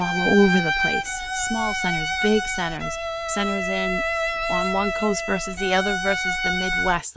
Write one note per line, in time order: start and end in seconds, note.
0.00 1.04 G5
1.04 2.79 F#5
2.80 5.56 E5
5.56 6.96 F#5